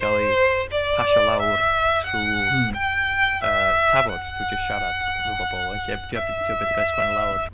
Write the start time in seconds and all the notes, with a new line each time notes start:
0.00 C5
0.71 D5
1.39 E5
2.03 F#5
2.74 G5
3.41 E5
4.08 F#5
6.15 E5